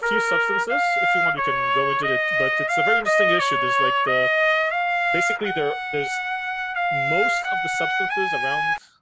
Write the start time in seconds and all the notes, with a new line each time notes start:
0.01 A#4
0.69 F5
1.36 C#5
2.02 D#5
2.68 F5
3.05 D#5
3.39 C#5
4.06 D#5
4.70 F5
5.44 F#5
6.75 F5
7.43 F#5
8.10 G#5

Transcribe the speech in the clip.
a few substances. If you want, we can go into it, but it's a very interesting issue. There's like the basically there there's most of the substances around